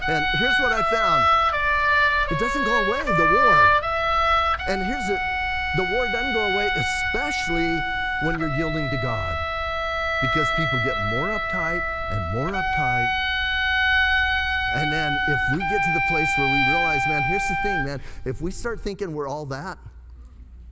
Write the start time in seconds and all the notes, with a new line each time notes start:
0.00 F#5
0.76 E5
1.52 D5
2.27 C#5
3.06 D5
3.81 E5
4.58 F#5
8.39 E5
12.52 F#5
15.59 G5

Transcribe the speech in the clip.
And here's what I found it doesn't go away, the war. And here's it the war doesn't go away, especially when you're yielding to God. Because people get more uptight and more uptight and then if we get to the place where we realize, man, here's the thing, man, if we start thinking we're all that,